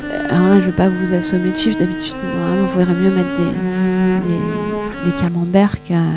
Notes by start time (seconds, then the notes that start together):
0.00 D4
0.69 D#4
2.09 C4
2.82 C#4
3.54 F#3
4.22 G#3
4.93 C#4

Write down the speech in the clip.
alors là, je ne veux pas vous assommer de chiffres, d'habitude, normalement, il faudrait mieux mettre des, des, camemberts